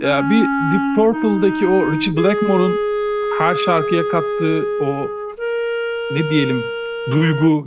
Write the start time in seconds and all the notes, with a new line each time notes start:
0.00 C#4
1.09 D#4
2.13 G#4
5.37 A#4